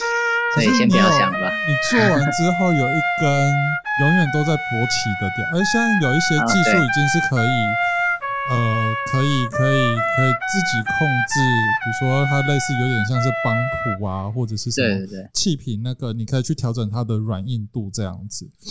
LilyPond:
\new Staff \with { instrumentName = "trumpet" } { \time 4/4 \tempo 4 = 137 ais'4. c''8 cis''4 dis''4~ | dis''4 f''2.~ | f''8. gis''4 fis''2~ fis''16~ | fis''8. gis''4 fis''4 f''4 g''16~ |
g''8. f''2 cis''4~ cis''16~ | cis''4.~ cis''16 d''4 e''4 fis''16~ | fis''8. g''4 a''4~ a''16 fis''4~ | fis''2 e''2 | }